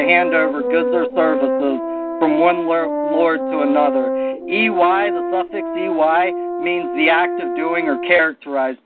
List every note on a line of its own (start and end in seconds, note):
0.00 0.55 C4
0.56 1.10 B3
1.10 1.64 C4
1.64 2.74 E4
2.74 3.29 D4
3.29 4.39 C4
4.40 5.48 F4
5.48 6.04 E4
6.06 8.26 F4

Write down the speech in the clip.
hand over goods or services from one lord to another. EY, the suffix EY, means the act of doing or characterized